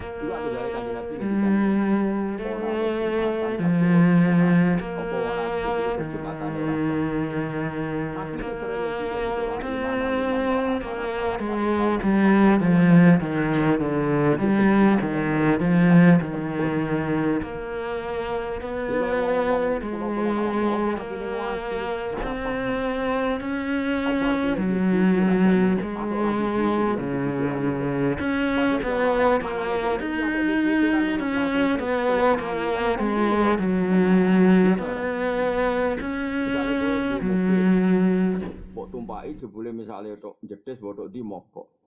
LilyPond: \new Staff \with { instrumentName = "cello" } { \time 4/4 \tempo 4 = 50 ais4 g4 a4 f4 | ais4 dis2 ais4 | c'4 ais8 gis8 g8 f8 dis8 d8 | g8 dis8 f8 dis4 ais4 b8~ |
b8 gis4 ais4 c'4 cis'8~ | cis'8 fis4 gis4 cis4 cis'8 | b8 ais8 dis'4 cis'8 b8 ais8 gis8 | fis4 b4 cis'4 fis4 | }